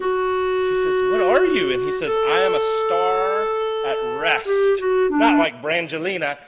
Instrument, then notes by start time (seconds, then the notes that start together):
clarinet
0.00 F#4
2.04 A4
4.44 G4
4.78 F#4
5.10 D4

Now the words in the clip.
She says, What are you? And he says, I am a star at rest. Not like Brangelina.